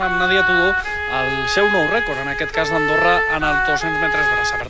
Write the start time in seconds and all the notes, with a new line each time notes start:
0.00 F#4
0.83 G#4
2.53 A4
3.40 F#4
3.79 G#4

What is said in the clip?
amb Nadia Tudor el seu nou rècord, en aquest cas d'Andorra en els 200 metres braça. Per